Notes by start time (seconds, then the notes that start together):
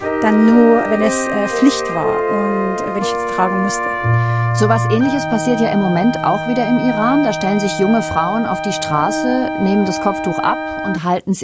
0.00 D#4 G4 A#4 D#5
0.51 D4
1.00 C4 C5
1.50 A#3
1.99 A3 F4
2.99 A#3 A#4 D5
4.03 A#2
5.00 D#3 D#4 G5
8.99 D#4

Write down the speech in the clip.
dann nur, wenn es äh, Pflicht war und äh, wenn ich es tragen musste. Sowas ähnliches passiert ja im Moment auch wieder im Iran. Da stellen sich junge Frauen auf die Straße, nehmen das Kopftuch ab und halten es